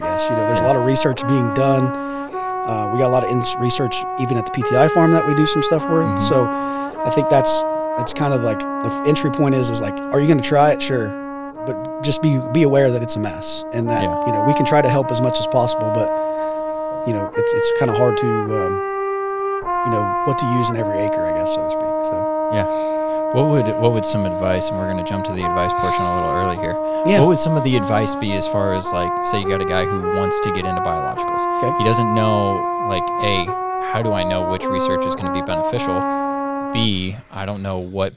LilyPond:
\new Staff \with { instrumentName = "trombone" } { \time 4/4 \tempo 4 = 52 dis'4 cis'4 fis'2 | gis'4 cis'4 dis'4 cis'4~ | cis'2 dis'2 | d'4 dis'2 ais'8 gis'8 |
g'4 f'4 dis'2~ | dis'2 f'4 dis'4 | cis'8 dis'8 f'8 g'8 gis'8 fis'8 f'4~ | f'4 fis'8 dis'8 c'8 cis'16 dis'16 cis'4 | }